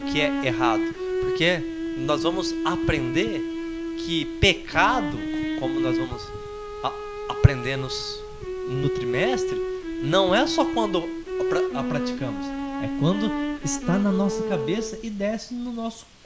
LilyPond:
\new Staff \with { instrumentName = "viola" } { \time 4/4 \tempo 4 = 128 cis'4 e'4 fis'4 e'4~ | e'1~ | e'2 d'4 dis'4 | e'4 gis'2.~ |
gis'2 fis'2~ | fis'4 e'2. | fis'4 b4 cis'2 | d'4 cis'8 b8 a2 | }